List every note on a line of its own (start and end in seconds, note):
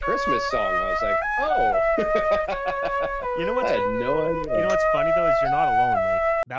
0.01 0.50 C#5
0.50 0.99 D#5
0.99 1.21 E5
1.21 1.46 G#5
1.48 1.72 F#5
1.72 1.97 E5
1.97 2.46 D#5
2.50 3.22 C#5
3.22 4.46 B4
4.47 4.96 D#5
4.96 5.45 E5
5.45 5.94 F#5
5.94 6.43 E5